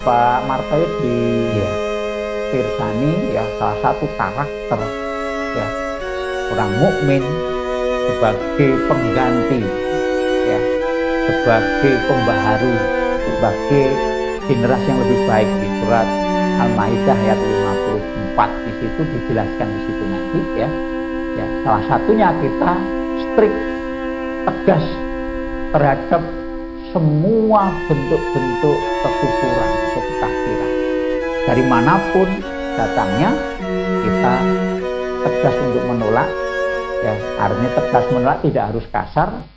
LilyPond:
<<
  \new Staff \with { instrumentName = "violin" } { \time 4/4 \tempo 4 = 50 dis''1 | e''4 fis''4 dis''4 e''4 | fis''4 g''2 a''4 | ais''4 a''4 ais''4 g''4~ |
g''1~ | g''2. a''4~ | a''2 gis''4 fis''4 | e''4 dis''4 cis''4 dis''4 | }
  \new Staff \with { instrumentName = "violin" } { \time 4/4 c''1 | cis''2 b'4. ais'8 | b'2 c''2 | d''1 |
c''1~ | c''1 | cis''4 b'2 cis''4 | ais'4 b'4 cis''4. b'8 | }
  \new Staff \with { instrumentName = "viola" } { \time 4/4 gis'1~ | gis'4 fis'2 e'4 | fis'4 e'2~ e'8 fis'8 | g'4 d'4 g'4 e'4~ |
e'1~ | e'2. f'4~ | f'4 fis'4 e'4 cis'4 | fis'1 | }
  \new Staff \with { instrumentName = "cello" } { \time 4/4 gis1 | cis'4 ais4 b4 cis'4 | dis'4 e'8 d'8 c'8 b8 a4 | g4. fis8 g8 b8 c'4~ |
c'1~ | c'2. f'4 | e'4 dis'4 e'4 ais4 | fis4 b4 ais4 b4 | }
>>